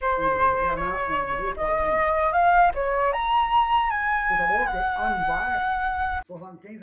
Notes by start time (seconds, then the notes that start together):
0.01 C5
0.76 C#5
1.56 D#5
2.32 F5
2.74 C#5
3.12 A#5
3.90 G#5
4.66 F#5